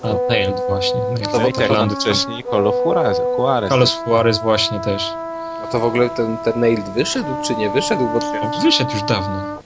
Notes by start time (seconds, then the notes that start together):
0.00 B3
1.20 D4
1.49 C4
1.83 C#4
2.42 B3
3.58 E4
7.21 D4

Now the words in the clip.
A, Nailed właśnie. Nailed. To Techland wcześniej Call of Juarez. Juarez Call of Juarez właśnie też. A to w ogóle ten, ten Nailed wyszedł, czy nie wyszedł? Bo... No, wyszedł już dawno.